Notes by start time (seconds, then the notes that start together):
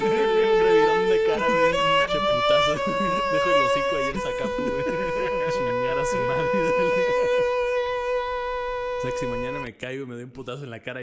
0.00 A4
1.37 B4
1.72 C#5
2.08 D5
2.76 C#5
4.14 B4